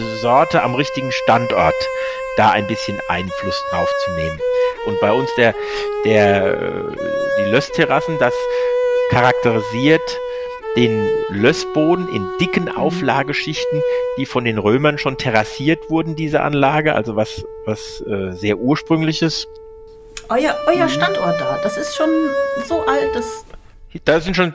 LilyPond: \new Staff \with { instrumentName = "violin" } { \time 4/4 \tempo 4 = 82 c''1~ | c''8 cis''4. b'8 ais'4 gis'8~ | gis'4. cis''4 b'4.~ | b'2~ b'8 a'4 fis'8~ |
fis'2~ fis'8 b'4 a'8~ | a'1~ | a'1 | d''2 cis''4 a'4 | }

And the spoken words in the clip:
Sorte am richtigen Standort, da ein bisschen Einfluss drauf zu nehmen. Und bei uns der, der, äh, die Lössterrassen, das charakterisiert den Lössboden in dicken mhm. Auflageschichten, die von den Römern schon terrassiert wurden, diese Anlage, also was, was äh, sehr ursprüngliches. Euer, euer mhm. Standort da, das ist schon so alt, dass. Da sind schon